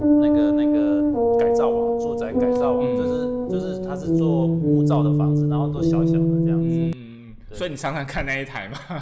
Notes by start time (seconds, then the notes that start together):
0.00 D4
1.13 A#3
2.33 B3
3.47 F#3
4.04 E3
4.60 D3
5.77 E3